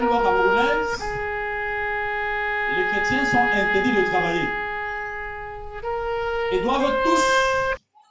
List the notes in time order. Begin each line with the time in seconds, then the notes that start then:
0.00 A#4
0.99 G#4
5.82 A#4
6.78 C5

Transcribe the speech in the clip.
une loi camerounaise, les chrétiens sont interdits de travailler, et doivent tous